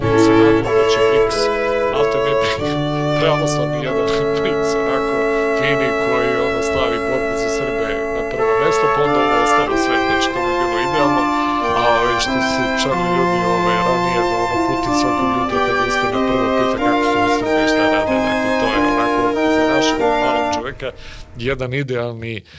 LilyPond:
<<
  \new Staff \with { instrumentName = "violin" } { \time 4/4 \tempo 4 = 93 a'4 cis''4 b'4 cis''4 | d''2 e''2~ | e''1~ | e''2 f''4 g''4 |
a''2 g''2 | a''1 | g''4 dis''4 f''4 g''4 | gis''2 g''4 f''4 | }
  \new Staff \with { instrumentName = "viola" } { \time 4/4 e'4 a'4 b'4 a'4~ | a'1~ | a'1~ | a'4 cis''4 d''4 c''4~ |
c''4 d''2 c''4~ | c''2. d''4~ | d''4 c''4 ais'2 | c''4 ais'2. | }
  \new Staff \with { instrumentName = "trombone" } { \time 4/4 cis'4 e'2. | fis'2 cis'2~ | cis'1~ | cis'4 a'2 g'4 |
f'2. e'4 | f'1 | g'2 f'4 dis'4~ | dis'4 f'4 dis'4 d'4 | }
  \new Staff \with { instrumentName = "tuba" } { \time 4/4 a,4 a4 gis4 a4 | d2 a2~ | a1~ | a2 d'4 e'4 |
f'4 d'4 ais4 c'4 | f2 f'8 e'8 d'8 c'8 | b4 c'4 d'4 dis'4 | c'4 d'4 dis'4 ais4 | }
>>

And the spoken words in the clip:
onda se nadaju da će BRICS, malte ne pravoslavni jedan BRICS, onako fini koji ono stavi borbu za Srbe na prvo mesto, pa onda ovo ostalo sve. Znači, to bi bilo idealno, a ove što se šali ljudi ovaj, ranije da ono Putin svakog jutra kad ustane prvo pita kako su mi Srbi i šta rade. Dakle, to je onako za našeg malog čoveka jedan idealni